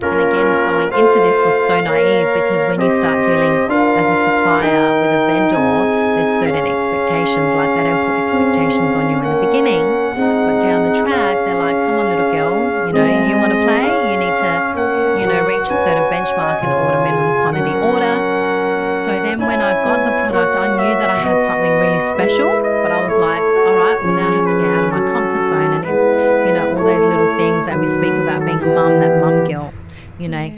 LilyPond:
<<
  \new Staff \with { instrumentName = "trumpet" } { \time 4/4 \tempo 4 = 65 ais'4 f''2 dis''4 | f''4 g''4 gis''4 f''4~ | f''2 fis''2 | f''2 dis''4 f''4 |
fis''4 gis''2 fis''4~ | fis''4 gis''4 fis''8 e''8 dis''4 | e''8 dis''8 cis''4. b'8 a'4 | b'4 cis''4 b'8. a'16 g'4 | }
  \new Staff \with { instrumentName = "horn" } { \time 4/4 f'4 c''4 cis''4 c''4 | ais'2 gis'2~ | gis'2 ais'4 gis'4~ | gis'1 |
ais'4 b'8 cis''16 dis''16 cis''8 gis'8 ais'4~ | ais'4 cis''2 b'4~ | b'4 a'4 gis'4 fis'4 | e'2 fis'4 e'4 | }
  \new Staff \with { instrumentName = "trombone" } { \time 4/4 cis'4 f'4 ais'4 g'4 | f'4 dis'2 cis'4~ | cis'2. dis'4 | cis'2 gis4 cis'4~ |
cis'8 fis'4. f'4 cis'4~ | cis'4 e'4 fis'2 | e'4. fis'8 cis'2 | b4 a4 fis4 b4 | }
  \new Staff \with { instrumentName = "tuba" } { \time 4/4 ais4 a4 ais4 c'4 | d'4 dis'4 c'4 cis'4~ | cis'4 c'4 ais4 c'4 | cis'2 c'4 cis'4 |
ais8 fis8 cis'4 cis4 fis4~ | fis4 cis'8 b8 ais4 b4 | gis4 a4 f4 fis4 | gis4 a4 dis4 e4 | }
>>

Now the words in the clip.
And again, going into this was so naive because when you start dealing as a supplier with a vendor, there's certain expectations. Like they don't put expectations on you in the beginning, mm. but down the track, they're like, come on, little girl, you know, yeah. you want to play, you need to, yeah. you know, reach a certain benchmark and order minimum quantity order. Yeah. So then when I got the product, I knew that I had something really special. But I was like, all right, well, now I have to get out of my comfort zone. And it's, you know, all those little things that we speak mm. about being a mum, that mum guilt. You know, yeah.